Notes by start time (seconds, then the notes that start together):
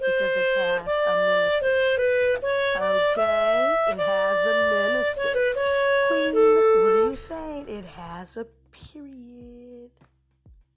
0.00 C5
0.85 D5
1.61 C5
1.97 B4
2.42 C#5
2.80 D5
3.15 E5
3.97 D5
5.16 C#5
5.34 B4
5.55 C#5
6.33 A4